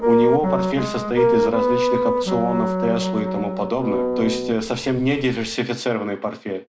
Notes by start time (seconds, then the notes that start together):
0.00 A#3
0.42 F#3
0.75 G#3
1.14 A#3
1.50 B3
2.25 F#3
3.79 B2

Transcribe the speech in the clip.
У него портфель состоит из различных опционов, Tesla и тому подобное. То есть э, совсем не диверсифицированный портфель.